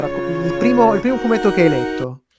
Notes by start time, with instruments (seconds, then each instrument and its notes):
0.00 cello C#3, viola F4, violin C#5
1.05 cello D#4, viola F#4, violin A#4 F#5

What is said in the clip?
Racco- il, primo, il primo fumetto che hai letto?